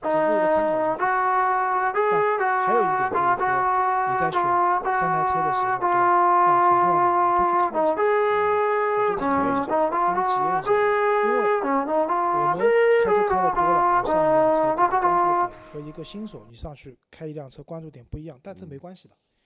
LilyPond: \new Staff \with { instrumentName = "trombone" } { \time 4/4 \tempo 4 = 124 dis'2 fis'2 | gis'4 fis'4. f'8 fis'4~ | fis'4 f'4 fis'2 | f'1 |
dis'8 gis'2~ gis'8 cis'4 | dis'8 f'8 fis'4 gis'2 | cis'8 dis'8 f'4 ais'4 gis'8 fis'8 | f'4 dis'4. f'16 fis'16 f'4 | }